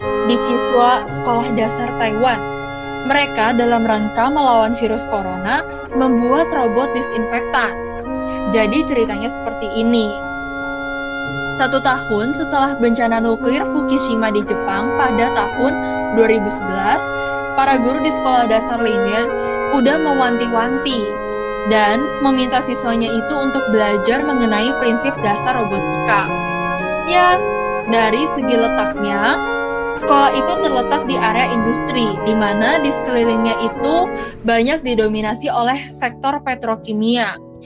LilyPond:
<<
  \new Staff \with { instrumentName = "oboe" } { \time 4/4 \tempo 4 = 56 dis''4 f''2.~ | f''4. cis''2 dis''8~ | dis''8 f''2.~ f''8~ | f''4. fis''2 f''8~ |
f''8 dis''4 f''8 fis''4. dis''8~ | dis''4. f''4 fis''4 gis''8~ | gis''2~ gis''8 g''8 f''4 | dis''4 cis''4 c''4 ais'8 c''16 cis''16 | }
  \new Staff \with { instrumentName = "flute" } { \time 4/4 gis'1~ | gis'4. ais'2 gis'8~ | gis'1~ | gis'4. ais'4 gis'4.~ |
gis'4. cis''8 c''8 cis''4 c''8~ | c''4. cis''8 c''8 cis''4. | c''8 cis''8 dis''8 c''8 cis''8 dis''8 gis'8 ais'8 | c''8 ais'8 gis'2. | }
  \new Staff \with { instrumentName = "trombone" } { \time 4/4 c'4 cis'2.~ | cis'4. f'2 dis'8~ | dis'8 cis'2.~ cis'8~ | cis'8 c'4 cis'4 dis'4 cis'8~ |
cis'8 dis'4 ais'8 gis'8 ais'4 gis'8~ | gis'2~ gis'8 cis'8 dis'8 f'8 | fis'8 f'8 dis'8 fis'8 f'8 dis'8 cis'4 | dis'4 f'4 dis'4 f'8 cis'8 | }
  \new Staff \with { instrumentName = "tuba" } { \time 4/4 gis4 cis2. | cis'4. ais2 c'8~ | c'8 cis'2 cis4 cis'8~ | cis'8 c'4 ais4 c'4 cis'8~ |
cis'8 c'4 ais4 fis4 gis8~ | gis4. cis'4 ais4 cis8 | dis8 f8 fis8 gis8 ais8 c'8 cis'4 | gis8 g8 f8 dis8 gis8 ais8 cis'8 ais8 | }
>>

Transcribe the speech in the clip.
di siswa sekolah dasar Taiwan. Mereka dalam rangka melawan virus corona membuat robot disinfektan. Jadi ceritanya seperti ini. Satu tahun setelah bencana nuklir Fukushima di Jepang pada tahun 2011, para guru di sekolah dasar Linian udah mewanti-wanti dan meminta siswanya itu untuk belajar mengenai prinsip dasar robotika. Ya, dari segi letaknya, Sekolah itu terletak di area industri, di mana di sekelilingnya itu banyak didominasi oleh sektor petrokimia.